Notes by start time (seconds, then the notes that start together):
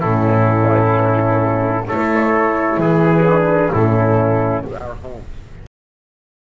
0.00 A2 C#4 E4 A4
1.87 A3 E4 A4 C#5
2.77 E3 G#4 B4
3.27 D4
3.72 A2 C#4 E4 A4